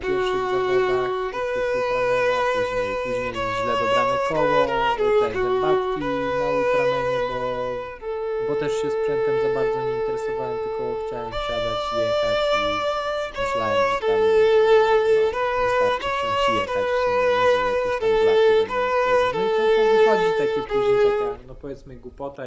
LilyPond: \new Staff \with { instrumentName = "violin" } { \time 4/4 \tempo 4 = 90 fis'2 b'2~ | b'4 cis''4. b'8 ais'8 gis'8 | fis'4 b'2. | a'1~ |
a'4 d''2. | cis''4 a'2 b'4 | cis''4 b'2 a'4 | b'4 a'2 gis'4 | }